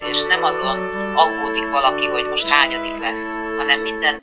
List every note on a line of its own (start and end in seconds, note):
0.00 0.29 D3
0.00 1.21 F#4
0.00 2.38 A4
0.00 1.20 D5
0.29 0.59 E3
0.61 0.91 F#3
0.92 1.18 G3
1.18 1.78 A3
1.18 1.81 E4
1.18 1.81 C#5
1.81 2.41 D3
1.81 2.40 F#4
1.81 2.39 D5
2.38 3.02 G#3
2.38 4.19 E4
2.38 2.98 B4
2.38 2.99 E5
2.98 4.19 A3
2.98 4.18 A4
2.98 4.19 C#5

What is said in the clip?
és nem azon aggódik valaki, hogy most hányadik lesz, hanem mindent